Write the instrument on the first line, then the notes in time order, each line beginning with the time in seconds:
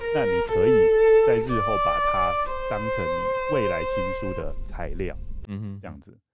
viola
0.00 A#4
0.47 A4
1.48 D5
2.45 C5